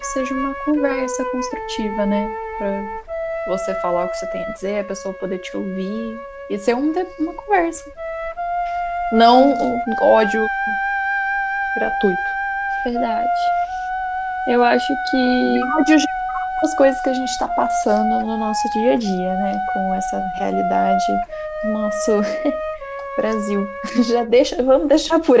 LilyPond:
\new Staff \with { instrumentName = "flute" } { \time 4/4 \tempo 4 = 79 cis''4 b'4 a'2 | e''2 cis''2~ | cis''2~ cis''8 e''8 f''4~ | f''4 g''2.~ |
g''4 f''4 fis''2~ | fis''2. f''8 fis''8 | gis''4 fis''2 f''4 | dis''2 cis''2 | }